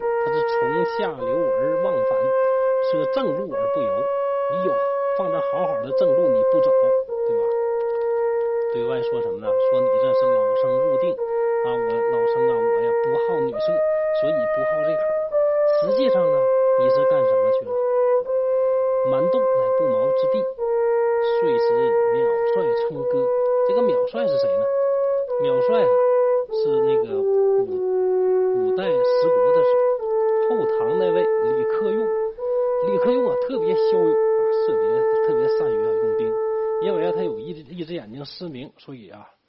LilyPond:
\new Staff \with { instrumentName = "horn" } { \time 4/4 \tempo 4 = 51 ais'4 c''2 cis''4~ | cis''4 c''4 ais'2 | c''4. ais'2 dis''8~ | dis''4 d''8 c''4. b'8 c''8~ |
c''4. ais'2 b'8~ | b'8 cis''4 b'4 a'8 g'8 fis'8~ | fis'8 b'4 a'2 b'8~ | b'8 a'2.~ a'8 | }